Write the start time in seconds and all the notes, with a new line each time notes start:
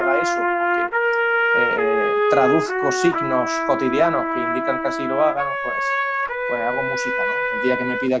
0.00 F4
0.92 A#4
1.77 G#4
2.68 F#4
3.14 E4
5.37 C#5
6.28 B4